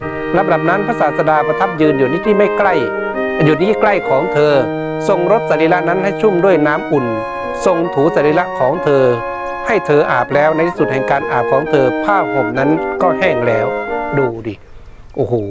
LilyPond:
<<
  \new Staff \with { instrumentName = "trumpet" } { \time 4/4 \tempo 4 = 134 dis''2. d''4 | dis''4 c''4 ais'4 dis''4 | f''2 g''2~ | g''2~ g''8 fis''4 gis''8~ |
gis''4. ais''2 gis''8~ | gis''2. ais''4 | gis''2 g''4 f''4 | g''8 f''8 dis''4 f''2 | }
  \new Staff \with { instrumentName = "horn" } { \time 4/4 ais'1~ | ais'4 gis'4 ais'8 gis'8 g'4 | c''4 ais'2.~ | ais'2.~ ais'8 cis''8~ |
cis''1~ | cis''1 | c''4 ais'2 gis'4 | g'2 c''4 ais'8 gis'8 | }
  \new Staff \with { instrumentName = "trombone" } { \time 4/4 g'2. f'4 | dis'1~ | dis'4 d'4 dis'2~ | dis'2.~ dis'8 f'8~ |
f'4. fis'2 f'8~ | f'2. fis'8 f'8 | dis'4 f'4 dis'2 | d'4 dis'2 d'4 | }
  \new Staff \with { instrumentName = "tuba" } { \time 4/4 dis2. ais4 | g4 gis4 g4 c'4 | gis4 ais4 dis2~ | dis2~ dis8 dis'4 cis'8~ |
cis'8 b8 ais4 gis8 fis4 cis'8~ | cis'2. fis4 | gis4 ais4 dis'2 | b4 c'8 ais8 gis4 ais4 | }
>>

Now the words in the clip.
ลำดับนั้นพระศาสดาประทับยืนอยู่ที่ที่ไม่ใกล้อยู่ที่ใกล้ของเธอทรงรดสรีระนั้นให้ชุ่มด้วยน้ำอุ่นทรงถูสรีระของเธอให้เธออาบแล้วในที่สุดแห่งการอาบของเธอ ผ้าห่มนั้นก็แห้งแล้วดูดิโอ้โห